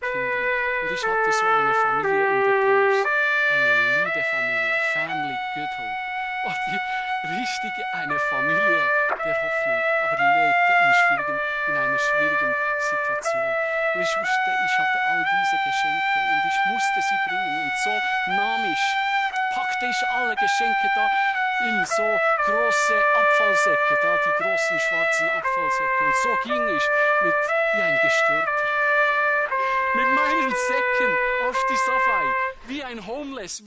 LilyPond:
\new Staff \with { instrumentName = "trumpet" } { \time 4/4 \tempo 4 = 59 b'4 a'4 g'4 d''4 | e''4 fis''2. | d''4 e''4 f''4 d''4~ | d''4 e''4 fis''4 g''4~ |
g''4 fis''4 g''4 fis''4 | g''4 fis''8 e''8 d''2 | e''4 c''4 d''4 e''4 | d''4 c''4 b'4 c''4 | }